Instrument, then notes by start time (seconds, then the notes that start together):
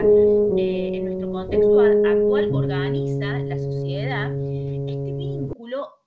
tuba
0.00 G#3
0.49 F#3
1.50 G#3
2.49 C#3